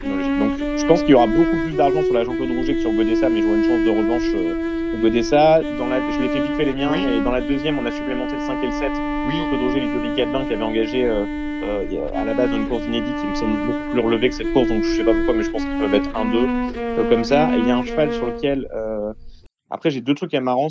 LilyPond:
\new Staff \with { instrumentName = "viola" } { \time 4/4 \tempo 4 = 104 cis'4 d'4 e'4 fis'4 | e'1~ | e'4.~ e'16 d'2 cis'16~ | cis'8. d'2.~ d'16~ |
d'1~ | d'4 cis'4 d'2~ | d'4 e'2 cis'4 | b4 ais4 b4 ais4 | }